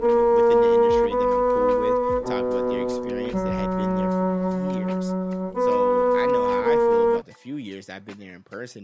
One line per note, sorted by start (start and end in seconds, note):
0.00 1.09 A#3
1.09 2.20 B3
2.22 3.32 B2
3.32 5.54 F#3
5.54 6.63 B3
6.63 7.18 A#3